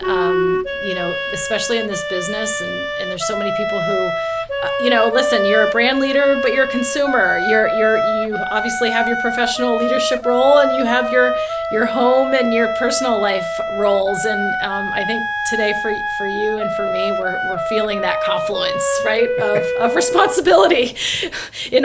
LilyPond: \new Staff \with { instrumentName = "clarinet" } { \time 4/4 \tempo 4 = 94 fis'4 cis''2 d''4~ | d''4 e''2 cis''4 | d''4 cis''2 fis''4 | e''4 fis''2 dis''4 |
e''4 dis''4 e''2~ | e''2 fis''4 gis''4~ | gis''2 e''4 fis''8 e''8 | dis''4 cis''4 b'2 | }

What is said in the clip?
um, you know, especially in this business, and, and there's so many people who, uh, you know, listen, you're a brand leader, but you're a consumer. You're you're you obviously have your professional leadership role, and you have your your home and your personal life roles. And um, I think today for for you and for me, we're we're feeling that confluence, right, of of responsibility in